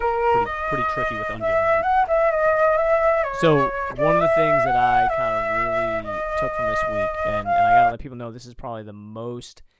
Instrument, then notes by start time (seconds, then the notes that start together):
flute
0.00 A#4
0.45 D#5
1.40 E5
1.82 F#5
2.07 E5
2.31 D#5
2.77 E5
3.23 C#5
3.97 D5
4.20 E5
4.65 F#5
5.09 E5
6.03 D#5
7.44 F5